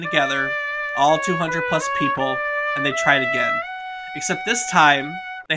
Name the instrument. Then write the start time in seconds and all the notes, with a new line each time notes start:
trumpet
0.03 D5
1.07 C#5
1.46 B4
1.80 C#5
2.19 D5
2.90 E5
3.62 F#5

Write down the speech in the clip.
together, all 200 plus people, and they tried again. Except this time, they